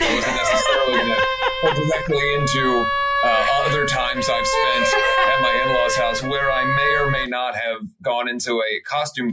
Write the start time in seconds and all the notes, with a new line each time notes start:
0.02 C5
2.10 C#5
4.15 C5
6.22 C#5